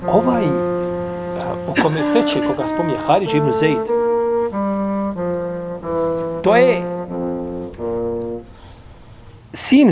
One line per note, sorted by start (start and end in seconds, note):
0.00 1.94 F3
1.96 2.57 D4
2.57 3.21 D#4
3.24 3.86 A3
3.86 4.50 A#3
4.50 5.14 G3
5.14 5.79 F3
5.81 6.43 E3
6.43 7.07 F3
7.07 7.71 F2
7.77 8.41 A#2